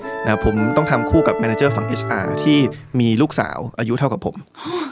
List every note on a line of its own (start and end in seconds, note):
0.00 0.55 C#4
0.00 0.55 E4
0.00 1.93 A4
0.00 0.30 A5
0.31 0.56 G5
0.55 1.10 D4
0.55 1.66 D4
0.55 1.11 F5
1.11 1.65 A3
1.11 2.20 E5
1.65 2.20 A2
1.65 2.21 C#4
1.94 2.20 G4
2.20 2.75 D3
2.20 2.75 A3
2.20 2.75 F#4
2.20 2.74 D5